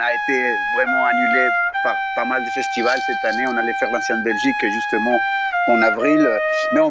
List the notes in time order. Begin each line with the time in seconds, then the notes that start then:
0.00 G#5
0.85 F5
1.73 G5
4.28 G#5
5.12 G5
5.52 F5
5.99 D#5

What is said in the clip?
a été vraiment annulé par pas mal de festivals cette année. On allait faire l'ancienne Belgique justement en avril. Mais on